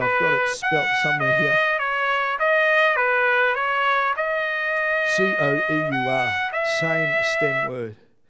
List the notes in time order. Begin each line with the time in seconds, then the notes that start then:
0.00 B4
0.62 F#5
1.19 D#5
1.78 C#5
2.39 D#5
2.96 B4
3.55 C#5
4.16 D#5
5.91 F#5
6.52 E5